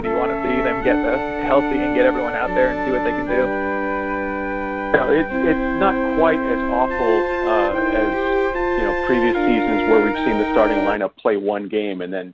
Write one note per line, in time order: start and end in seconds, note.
0.00 0.81 A3
0.00 0.82 C#4
0.00 3.27 A4
0.00 0.81 E5
0.81 5.28 D4
0.81 2.45 D4
0.81 2.43 F#5
2.45 3.26 F#3
2.45 3.25 A5
3.25 5.30 G3
3.25 5.29 B4
3.25 6.89 G5
5.29 6.92 C4
5.29 6.89 E4
5.29 9.34 C5
6.89 7.70 F4
6.89 7.70 A5
7.70 8.12 D#3
7.70 8.52 E4
7.70 8.54 G5
8.12 8.53 G4
8.53 9.33 F4
8.53 10.14 F4
8.53 9.34 A5
9.33 10.12 D4
9.33 10.96 A#4
9.33 10.14 F5
10.12 10.93 D#4
10.12 10.54 D#4
10.12 10.95 G5
10.54 10.95 D4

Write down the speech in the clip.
Do you want to see them get the healthy and get everyone out there and see what they can do? No, it's it's not quite as awful uh, as you know previous seasons where we've seen the starting lineup play one game and then